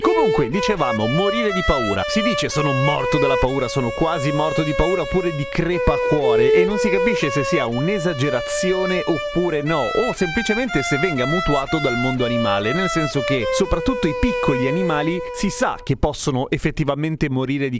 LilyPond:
\new Staff \with { instrumentName = "violin" } { \time 4/4 \tempo 4 = 121 a'4 b'8 cis''8 d''4 e''4 | d''4 cis''4 b'4 cis''4~ | cis''2.~ cis''8 b'8~ | b'8 a'4 b'4 cis''4 d''8~ |
d''2.~ d''8 e''8~ | e''8 g''4 f''4 e''4 f''8~ | f''8 d''4 e''4 d''8 c''8 b'8~ | b'1 | }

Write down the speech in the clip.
Comunque, dicevamo, morire di paura. Si dice sono morto dalla paura, sono quasi morto di paura oppure di crepacuore e non si capisce se sia un'esagerazione oppure no, o semplicemente se venga mutuato dal mondo animale, nel senso che soprattutto i piccoli animali si sa che possono effettivamente morire di